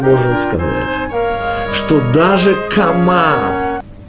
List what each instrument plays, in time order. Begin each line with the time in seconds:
0.00 bassoon D#4, clarinet G4, oboe A#4, flute G5
0.28 bassoon D4, clarinet F4
0.57 bassoon C4, clarinet D#4, oboe C5, flute G#5
1.08 bassoon A#3, clarinet A#4, oboe C#5, flute F5
1.38 bassoon G#3
1.64 bassoon G3, flute D#5
2.17 bassoon G#3, clarinet G#4, oboe C5
2.72 bassoon C#4, oboe C#5, flute F5
3.27 bassoon A#3, clarinet C#4, flute F#5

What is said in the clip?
можно сказать? Что даже комар